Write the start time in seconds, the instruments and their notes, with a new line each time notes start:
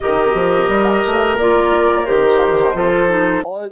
0.00 bassoon D#3, clarinet G4, oboe A#4, flute D#5
0.34 bassoon F3
0.68 bassoon G3
1.05 bassoon A3
1.37 bassoon A#3, clarinet F4, flute D5
2.05 bassoon D#3, clarinet G4, flute C5
2.73 bassoon F3, clarinet F4, oboe A4
3.07 clarinet D#4